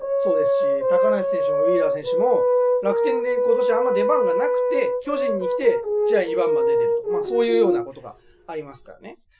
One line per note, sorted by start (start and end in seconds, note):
0.00 0.80 C#5
0.80 1.17 C5
1.17 1.97 C#5
2.03 2.83 B4
2.83 3.23 A#4
3.23 5.04 B4
5.05 5.40 C#5
5.40 5.60 B4
5.63 5.83 A#4
5.83 6.23 G#4
6.24 7.04 A#4
7.04 7.24 G#4
7.24 7.44 F#4
7.47 7.88 F4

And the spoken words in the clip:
そうですし、高梨選手もウィーラー選手も、楽天で今年あんま出番がなくて、巨人に来て、試合2番まで出てると。まあそういうようなことがありますからね。